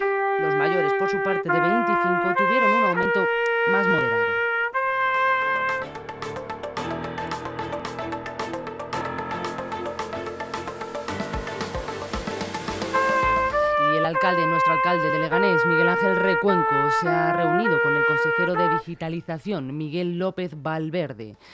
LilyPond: \new Staff \with { instrumentName = "trumpet" } { \time 4/4 \tempo 4 = 102 g'2~ g'8 f'4. | c''4 ais'2. | c''2 ais'2~ | ais'1~ |
ais'1~ | ais'2 c''4 d''4 | c''2 ais'2 | a'4 f'4 ais'4. a'8 | }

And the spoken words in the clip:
los mayores, por su parte, de 25, tuvieron un aumento más moderado. Y el alcalde, nuestro alcalde de Leganés, Miguel Ángel Recuenco, se ha reunido con el consejero de Digitalización, Miguel López Valverde,